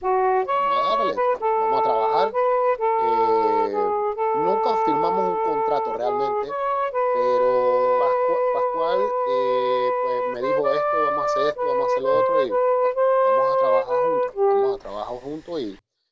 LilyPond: \new Staff \with { instrumentName = "saxophone" } { \time 4/4 \tempo 4 = 130 fis'4 cis''4. b'8 a'4~ | a'4 b'4 a'2 | gis'4 a'2.~ | a'4 gis'4 cis''4 b'4~ |
b'1~ | b'2~ b'8 c''8 d''4~ | d''4 b'4 c''4 b'4 | c''2 b'4 g'4 | }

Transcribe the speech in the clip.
vamos a darle, pues, vamos a trabajar. Eh, nunca firmamos un contrato realmente, pero Pascual, pues me dijo esto, vamos a hacer esto, vamos a hacer lo otro y vamos a trabajar juntos, pues vamos a trabajar juntos y,